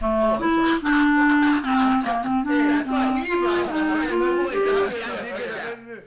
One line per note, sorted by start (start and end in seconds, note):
0.01 0.39 A3
0.39 0.80 E4
0.81 1.63 D4
1.63 2.04 C4
2.04 2.23 A#3
2.23 2.44 C4
2.44 2.83 D4
2.83 3.24 C4
3.27 3.68 F4
3.68 4.08 D#4
4.08 4.49 F4
4.51 4.89 G4